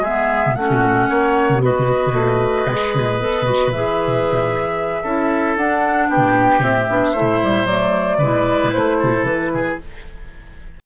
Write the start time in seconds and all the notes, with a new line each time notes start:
0.00 G#3 B3 G#4 E5
0.55 A3 C#4 F#4 F#5
1.09 A#3 C#5
1.61 B3 F#4 B4 D#5
2.13 A3
2.68 G#3 G#4
3.18 B3 A4
3.45 F#4
3.71 E3 G#4 E5
5.02 C#4 E4 A4
5.56 D4 F#5
6.08 B3 G4 G5
6.61 C4 E5
6.88 B3 D4
7.12 A3 E4 C5
7.43 G3
7.65 F#3 A3 D5
8.18 G#3 E4 B4
8.72 A3 C5
8.99 A4
9.22 E3 B4
9.53 G#4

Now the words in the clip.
We feel the movement there and the pressure and the tension in the belly. Letting the hand rest on the belly, letting the breath breathe itself.